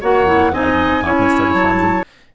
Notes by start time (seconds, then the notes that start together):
0.00 A#3 F#4 C#5 F#5
0.26 E4
0.52 C4 D#4 D#5 G#5
1.04 C#4 E4 C#5
1.53 F#3 A5